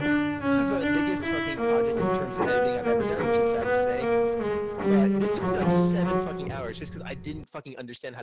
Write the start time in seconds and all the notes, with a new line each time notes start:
0.00 D4
0.40 C#4
0.81 D4
1.22 E4
1.57 A#3
2.00 F#3
2.45 B3
2.84 A#3
2.99 G#3
3.21 A#3
3.62 B3
4.01 A#3
4.39 G#3
4.82 G3
5.21 G#3
5.42 F#3
5.63 F3
6.03 F#3